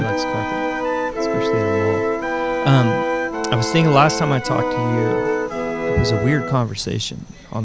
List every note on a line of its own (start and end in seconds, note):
0.00 1.13 B3
0.00 1.11 D#4
0.00 1.12 B4
0.00 0.82 G5
0.84 1.11 A5
1.11 2.19 C4
1.11 4.38 E4
1.11 2.21 A4
1.11 2.21 E5
2.19 3.28 B3
2.19 3.31 B4
2.19 3.30 G5
3.30 4.40 A3
3.30 4.40 C5
3.30 5.49 F#5
4.40 5.50 B3
4.40 5.49 D#4
4.40 4.95 B4
4.95 5.47 A4
5.47 6.59 E3
5.47 6.58 B3
5.47 6.56 G#4
5.47 6.58 E5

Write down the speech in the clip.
likes carpet, especially in a mall. Um, I was thinking last time I talked to you, it was a weird conversation on